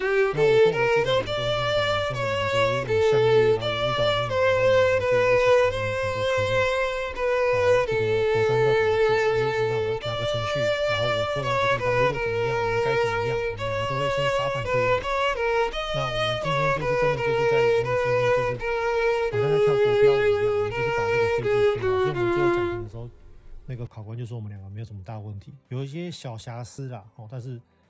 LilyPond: \new Staff \with { instrumentName = "violin" } { \time 4/4 \tempo 4 = 84 g'8 a'8 ais'8 c''16 d''4~ d''16 cis''4 | a'4 d''4 c''4 b'4 | c''2 b'4 a'4~ | a'2 d''2 |
cis''8 b'8 ais'2 cis''4~ | cis''8 b'8 cis''8 ais'8 dis''4 cis''8 b'8 | ais'4 b'4 ais'4 gis'4~ | gis'4 ais'4 gis'8 fis'8 f'4 | }